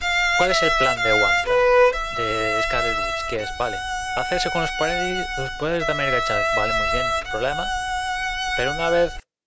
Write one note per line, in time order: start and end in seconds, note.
0.01 0.48 F5
0.48 0.96 E5
0.96 1.45 F5
1.45 1.92 B4
1.92 3.38 E5
3.38 5.79 F#5
5.79 7.24 E5
7.24 9.18 F#5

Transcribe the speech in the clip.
cuál es el plan de Wanda, de Scarlet Witch, que es, vale, Hacerse con los poderes, de América Chávez, vale, muy bien, ningún problema. Pero una vez,